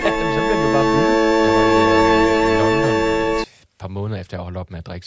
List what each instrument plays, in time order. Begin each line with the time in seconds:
0.00 cello A3, viola E4, violin C#5 A5